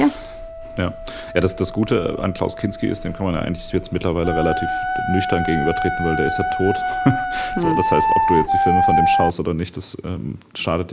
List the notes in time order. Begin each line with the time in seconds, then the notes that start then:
0.00 E5
4.22 F#5
7.60 A5
8.46 G5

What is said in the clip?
ja. Ja, ja das, das Gute an Klaus Kinski ist, dem kann man ja eigentlich jetzt mittlerweile relativ nüchtern gegenübertreten, weil der ist ja tot. so, hm. Das heißt, ob du jetzt die Filme von dem schaust oder nicht, das ähm, schadet